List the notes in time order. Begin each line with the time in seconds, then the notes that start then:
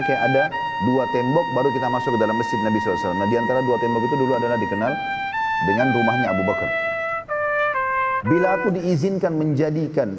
0.00 G5
0.51 A#5
4.86 G5
5.32 A5
5.79 G5
6.27 E5
7.28 D5
7.74 C5
8.25 B4